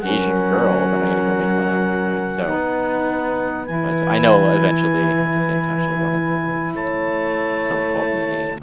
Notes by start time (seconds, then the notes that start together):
0.00 F#3 C#4 A#4 F#5
2.44 B3 D#4 B4
3.66 E3 E4 G#5
6.74 A3 C#5 A5